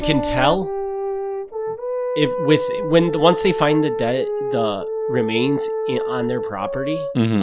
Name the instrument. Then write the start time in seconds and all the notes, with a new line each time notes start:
horn
0.00 D4
0.58 G4
1.51 A4
1.78 B4
2.96 A4
4.13 G#4
4.78 A4
6.56 C#5